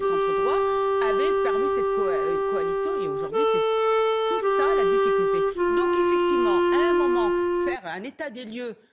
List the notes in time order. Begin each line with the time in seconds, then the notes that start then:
0.00 G4
3.31 A4
4.41 G4
5.55 F4